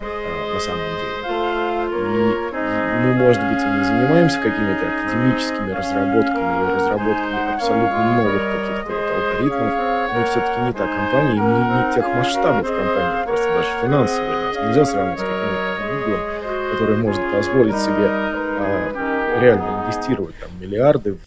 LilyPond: <<
  \new Staff \with { instrumentName = "flute" } { \time 4/4 \tempo 4 = 95 dis''2 f''4 cis''4 | dis''4 f''2 dis''4~ | dis''4 f''4. fis''8 gis''8 fis''8 | f''4 dis''2 f''4 |
fis''4 gis''4 fis''4 f''4 | dis''8 f''8 fis''2 f''4 | dis''2. cis''4 | dis''4 b'4 ais'8 gis'4. | }
  \new Staff \with { instrumentName = "oboe" } { \time 4/4 c''2. ais'4 | gis'1~ | gis'2 ais'4 c''4 | cis''2 c''4 cis''4~ |
cis''4 c''4 ais'4 gis'8 ais'8 | c''4 cis''4 dis''4. cis''8~ | cis''2 c''4 gis'4 | ais'4. gis'8 g'4 dis'4 | }
  \new Staff \with { instrumentName = "clarinet" } { \time 4/4 gis'2 f'2 | dis'4 cis'2 dis'4~ | dis'4 cis'2 dis'4 | cis'8 f'8 ais'4 gis'2 |
ais'4 dis'4 cis'8 dis'8 f'8 fis'8 | gis'4 ais'4 gis'2 | ais'4 gis'4 fis'4 f'4 | dis'2 cis'8 b4. | }
  \new Staff \with { instrumentName = "bassoon" } { \time 4/4 gis2 a4 ais4 | c'4 cis'2. | c'4 cis'4 ais4 gis4 | ais8 gis8 g4 gis4 cis'8 c'8 |
ais4 gis4 ais8 c'8 cis'4 | c'4 ais4 c'4 cis'4 | fis4 gis2 cis4 | g4 gis4 dis4 gis,4 | }
>>